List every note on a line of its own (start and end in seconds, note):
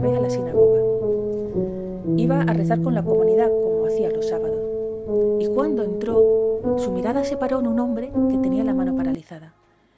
0.00 0.51 B3
0.53 1.00 A3
1.00 1.51 G#3
1.54 2.03 F#3
2.03 3.05 E3
3.05 5.06 A3
5.06 6.08 G#3
6.11 6.62 A3
6.63 7.11 B3
7.11 8.13 C#4
8.14 9.15 C4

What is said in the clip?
vez a la sinagoga. Iba a rezar con la comunidad como hacía los sábados. Y cuando entró, su mirada se paró en un hombre que tenía la mano paralizada.